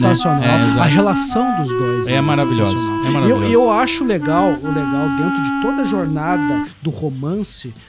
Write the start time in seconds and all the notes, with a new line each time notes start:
0.00 E4
0.19 B3
0.41 C#4
0.86 D4
1.05 C#4
1.27 B3
1.65 F#4
2.07 E4
4.17 D4
4.60 C#4
6.24 D4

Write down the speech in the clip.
sensacional. É, exato. a relação dos dois É maravilhoso, sensacional. é maravilhoso. Eu, eu acho legal, o legal dentro de toda a jornada do romance